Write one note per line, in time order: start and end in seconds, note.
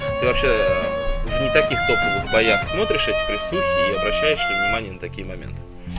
0.00 1.26 C#5
1.28 1.70 D#5
1.70 2.23 F5
2.26 2.43 F#5
2.43 2.64 F5
2.66 3.51 D#5
3.52 3.93 C#5
3.93 4.36 D#5
4.36 4.78 F5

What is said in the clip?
Ты вообще э, в не таких топовых боях смотришь эти присухи и обращаешь ли внимание на такие моменты?